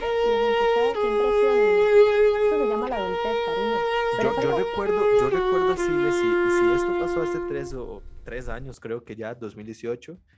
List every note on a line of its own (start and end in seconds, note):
0.00 0.94 A#4
0.94 2.88 G#4
2.92 4.83 A#4
4.83 5.31 G#4
5.31 5.76 F#4
5.76 7.70 F4